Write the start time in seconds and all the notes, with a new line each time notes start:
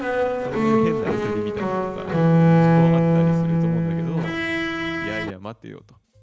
0.00 B3
0.54 A3
1.09 G#3
1.59 F#3
2.12 E3
4.23 E4